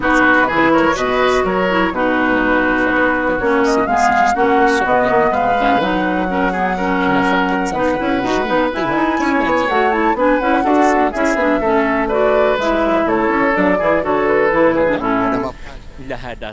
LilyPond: <<
  \new Staff \with { instrumentName = "flute" } { \time 4/4 \tempo 4 = 124 b'4. cis''8 dis''4 cis''4 | b'2. cis''8 dis''8 | f''4 fis''4 dis''4 f''4 | fis''1~ |
fis''2 gis''2 | fis''8 a''8 gis''8 fis''4. e''4~ | e''4 d''4 e''4 cis''4 | d''4 cis''8 b'4. a'4 | }
  \new Staff \with { instrumentName = "oboe" } { \time 4/4 fis'4 gis'8 ais'8 b'4 ais'4 | fis'1 | gis'4 fis'2 b'4~ | b'4 ais'8 gis'8 ais'2 |
b'2. cis''4~ | cis''4 b'4 a'4 gis'4 | a'4 b'2 a'4~ | a'8 gis'8 a'4. gis'8 e'4 | }
  \new Staff \with { instrumentName = "clarinet" } { \time 4/4 dis'4 e'4 fis'4. e'8 | dis'2. cis'4 | b4 cis'4 b4. cis'8 | dis'4 cis'8 b8 cis'2 |
dis'8 e'8 fis'8 dis'8 e'2 | fis'8 e'8 d'8 e'8 fis'4 e'8 d'8 | cis'4 fis'4 e'2 | d'8 e'8 fis'4 e'8. d'16 cis'4 | }
  \new Staff \with { instrumentName = "bassoon" } { \time 4/4 b4 e4 b,4 fis4 | b,2 b4 ais4 | gis4 ais4 b8 ais8 gis4 | fis1 |
b8 cis'8 dis'8 b8 e'8 dis'8 cis'8 b8 | a4 b8 cis'8 d'4 cis'8 b8 | a2 gis4 a8 cis'8 | fis8 e8 d4 e4 a,4 | }
>>